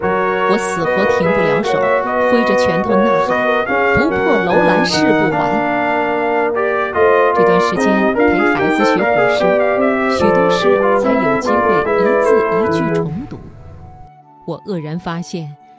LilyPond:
<<
  \new Staff \with { instrumentName = "trumpet" } { \time 4/4 \tempo 4 = 147 cis''2 dis''4 e''4 | fis''8 e''8 dis''2 cis''4 | dis''4 f''4 fis''4 gis''4 | fis''4 f''2. |
d''4 dis''4 d''4 dis''4 | f''4 g''4 f''4 g''8 f''8 | e''4 d''2 e''4 | d''4 e''8 d''8 c''4 b'4 | }
  \new Staff \with { instrumentName = "horn" } { \time 4/4 ais'2 b'2 | cis''4 b'2 cis''4 | b'8 ais'8 gis'4 ais'4 b'4 | ais'1~ |
ais'4 c''4 ais'4 gis'8 g'8 | f'4 ais'8 c''8 d''2~ | d''8 c''4. b'4. a'8 | gis'8 a'8 b'4. a'4 gis'8 | }
  \new Staff \with { instrumentName = "trombone" } { \time 4/4 fis'2. gis'4 | fis'1~ | fis'4 cis'2 d'4 | dis'4 d'2. |
g'4 f'2 dis'4 | ais'8 gis'8 g'8 a'8 ais'8 gis'8 g'4~ | g'4 a'4 g'8 f'8 e'4 | f'4 e'2. | }
  \new Staff \with { instrumentName = "tuba" } { \time 4/4 fis2 b8 ais8 gis4 | ais4 b2 ais4 | b4 cis'4 fis4 f4 | dis4 ais2.~ |
ais4 a4 ais4 c'4 | d'4 dis'4 ais4 b4 | c'4 f4 g4 c'4 | b8 a8 gis4 a4 e4 | }
>>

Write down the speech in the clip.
我死活停不了手，挥着拳头呐喊：“不破楼兰誓不还。”这段时间陪孩子学古诗，许多诗才有机会一字一句重读。我愕然发现，